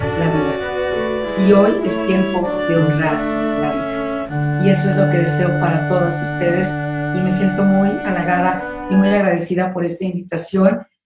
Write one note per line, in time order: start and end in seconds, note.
0.00 0.30 D4
0.00 1.22 F#4
0.00 0.61 A4
0.00 1.83 D5
0.31 0.60 C#4
0.60 0.90 B3
0.60 1.84 B4
0.94 1.24 A3
1.22 1.85 G#3
1.22 2.45 E4
1.84 2.16 A3
1.84 8.57 A4
1.84 2.41 C#5
2.16 2.46 G3
2.41 2.76 F#3
2.41 3.67 D4
2.41 3.02 D5
2.77 3.07 D3
3.07 4.29 A3
3.07 4.28 E5
3.67 4.28 C#4
4.28 7.96 D3
4.28 9.18 D4
4.28 8.88 F#5
7.97 8.27 D4
8.27 8.53 C#4
8.53 9.15 B3
8.53 9.18 B4
8.90 9.18 G#5